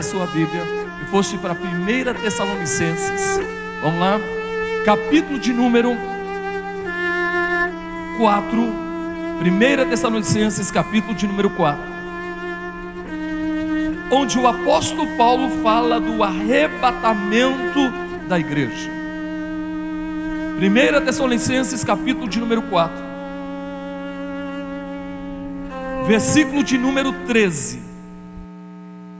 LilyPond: \new Staff \with { instrumentName = "cello" } { \time 4/4 \tempo 4 = 70 gis'4 f'4. ais'8 g'4 | a'2 g'2 | f'4 e'2.~ | e'16 f'2. dis'8.~ |
dis'16 f'4 dis'2 f'8.~ | f'4~ f'16 dis'2~ dis'8.~ | dis'2 cis'2~ | cis'2 c'4 f'4 | }